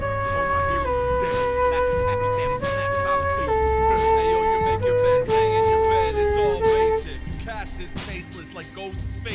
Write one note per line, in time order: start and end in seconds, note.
0.00 0.84 C#5
0.84 2.60 B4
2.60 3.47 C#5
3.47 4.79 A4
4.80 5.24 B4
5.27 6.11 A4
6.11 6.55 G#4
6.59 7.03 A4